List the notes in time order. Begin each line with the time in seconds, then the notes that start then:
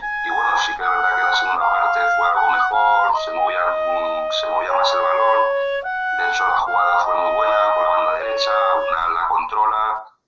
0.00 G#5
0.79 F#5
1.59 F5
2.33 F#5
2.72 F5
3.12 D#5
4.68 C#5
5.83 F#5
6.65 F5
7.03 D#5
8.19 C#5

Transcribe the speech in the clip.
Y bueno, sí que es verdad que la segunda parte fue algo mejor, se movía, mm, se movía más el balón. De hecho, la jugada fue muy buena por la banda derecha, una la controla,